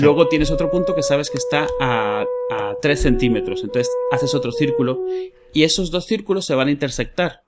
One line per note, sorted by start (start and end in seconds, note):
0.00 0.41 B4
0.41 1.23 C#5
1.25 2.86 B4
2.86 3.67 F#4
3.67 4.49 B4
4.50 4.90 A#4
4.90 5.31 F#4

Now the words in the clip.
Luego tienes otro punto que sabes que está a, a 3 centímetros. Entonces, haces otro círculo. Y esos dos círculos se van a intersectar.